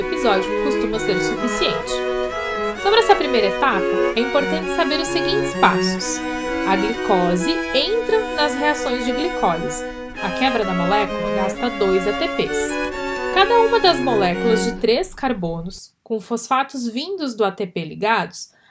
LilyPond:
<<
  \new Staff \with { instrumentName = "violin" } { \time 4/4 \tempo 4 = 130 b'2 fis''4 e''4 | dis''4 e''4 fis''8 e''8 dis''4 | cis''4 fis''4 gis''2 | ais''4 fis''2. |
gis''4 fis''2.~ | fis''2 gis''4 e''4 | dis''4 f''2 fis''8 gis''8 | a''4 gis''2 fis''4 | }
  \new Staff \with { instrumentName = "violin" } { \time 4/4 fis'4 gis'4 b'2~ | b'2 cis''4 b'4 | gis'4 ais'4 cis''2~ | cis''4 b'4. ais'8 b'4~ |
b'1~ | b'2 dis''4 cis''4 | c''4 cis''2 a'8 b'8 | cis''2~ cis''8 b'8 ais'4 | }
  \new Staff \with { instrumentName = "viola" } { \time 4/4 dis'4. e'8 fis'4 gis'4 | fis'4 gis'4 fis'2 | f'4 fis'2 f'4 | fis'4 dis'4 e'4 fis'4 |
e'4 dis'2.~ | dis'2 gis'2~ | gis'2. fis'4~ | fis'2 f'4 cis'4 | }
  \new Staff \with { instrumentName = "cello" } { \time 4/4 b8 ais8 gis4 dis4 gis8 ais8 | b4 ais8 gis8 ais4 b4 | cis'8 b8 ais8 fis8 cis'4 cis4 | fis4 b4 cis'4 dis'4 |
e'4 b2.~ | b2 c'4 cis'4 | gis4 cis'2 d'4 | cis'8 b8 cis'4 cis4 fis4 | }
>>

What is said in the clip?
episódio costuma ser suficiente. Sobre essa primeira etapa, é importante saber os seguintes passos. A glicose entra nas reações de glicólise. A quebra da molécula gasta 2 ATPs. Cada uma das moléculas de três carbonos, com fosfatos vindos do ATP ligados,